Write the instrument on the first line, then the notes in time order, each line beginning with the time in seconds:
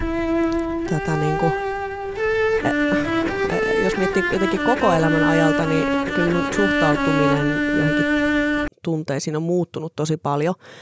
cello
0.00 E4
0.85 G4
2.16 A4
2.60 D4
3.04 E4
3.28 G4
3.50 A4
3.95 G4
4.13 F4
4.35 E4
4.56 D4
4.80 C4
5.00 D4
5.63 C#4
6.09 D4
6.31 C#4
6.55 D4
6.95 C#4
7.37 D4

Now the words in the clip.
tätä niin kuin, e, e, jos miettii jotenkin koko elämän ajalta, niin kyllä mun suhtautuminen johonkin tunteisiin on muuttunut tosi paljon.